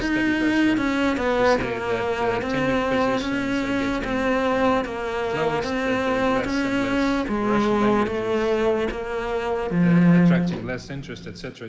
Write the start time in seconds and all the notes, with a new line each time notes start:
0.00 D#4
0.77 C#4
1.16 B3
1.61 A#3
2.41 C4
3.21 C#4
4.04 C4
4.85 A#3
5.63 C4
6.44 C#4
7.28 G#3
8.06 A3
8.90 A#3
9.70 F3